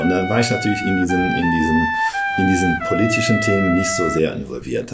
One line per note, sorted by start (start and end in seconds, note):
0.00 1.05 F#5
1.08 1.42 G5
1.42 2.12 A5
2.12 2.80 G5
2.80 4.19 E5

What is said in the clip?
Und dann war ich natürlich in diesen, in diesen, in diesen politischen Themen nicht so sehr involviert.